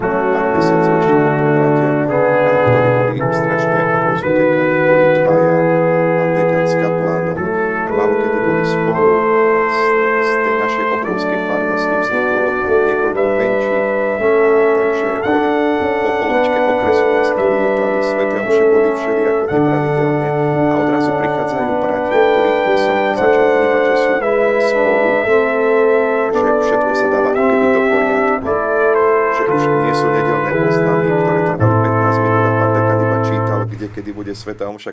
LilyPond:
<<
  \new Staff \with { instrumentName = "trumpet" } { \time 4/4 \tempo 4 = 57 fis'2 gis'4 a'4 | b'4 gis'2 a'8 b'8~ | b'8 c''2 d''4.~ | d''8 e''2 fis''4.~ |
fis''8 e''2 fis''4.~ | fis''4 g''4 fis''4 e''4~ | e''4 d''4 e''4 d''8 c''8 | b'2 a'2 | }
  \new Staff \with { instrumentName = "horn" } { \time 4/4 cis'4 d'2 e'4 | fis'4 e'2.~ | e'2~ e'8 d'4 fis'8~ | fis'8 b'4 a'2 b'8~ |
b'4. a'2~ a'8~ | a'8 b'4. c''4 b'4 | a'4. g'4. a'4~ | a'4 gis'4 e'2 | }
  \new Staff \with { instrumentName = "trombone" } { \time 4/4 a2 b4 e4 | b2. a4~ | a2.~ a8 d'8~ | d'4. cis'4 d'4.~ |
d'4. cis'4 d'4.~ | d'2. e'8 d'8 | c'4 d'4 c'8 d'8 e'4 | f'4 e'8 d'8 c'2 | }
  \new Staff \with { instrumentName = "tuba" } { \time 4/4 fis8 e8 d4 cis8 b,8 cis4 | dis4 e2 fis8 gis8 | e8 a2 fis4 b8 | a8 g4 a4 d'8 cis'8 b8 |
a8 g4 a4 d4 d'8 | cis'8 b8 a8 g8 a4 gis4 | a4 b4 c'4 a4 | d4 e4 a,2 | }
>>